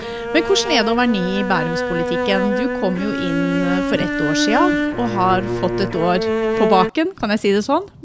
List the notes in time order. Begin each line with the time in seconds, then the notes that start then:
0.00 A#3
0.98 B3
2.98 C#4
3.95 D4
4.92 A#2
5.92 A3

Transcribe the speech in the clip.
Men hvordan er det å være ny i Bærumspolitikken? Du kom jo inn eh, for ett år siden og har fått et år på baken, kan jeg si det sånn.